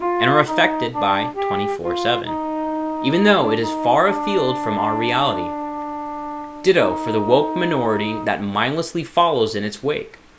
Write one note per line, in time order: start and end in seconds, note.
0.00 0.44 F4
0.45 0.89 D#4
0.91 1.33 D4
1.33 1.78 G4
1.79 2.22 F4
2.22 3.34 D#4
3.37 3.60 D4
3.60 4.03 D#4
4.03 6.72 D4
6.75 8.28 D#4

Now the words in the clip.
and are affected by 24 7, even though it is far afield from our reality. Ditto for the woke minority that mindlessly follows in its wake,